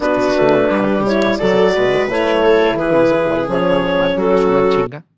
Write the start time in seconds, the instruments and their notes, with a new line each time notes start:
0.00 bassoon B3, horn D4, viola F#4, clarinet B4
0.37 bassoon A3
0.69 bassoon G3, viola G4
1.06 horn E4, clarinet C#5
1.37 bassoon F#3, horn F#4, viola A4, clarinet D5
1.75 bassoon G#3, viola B4
2.09 bassoon A3, horn E4, clarinet C#5
2.42 viola A4
2.77 bassoon E3, viola G#4, clarinet B4
3.47 bassoon F3, horn C#4, clarinet C#5
4.16 bassoon F#3, viola F#4, clarinet A4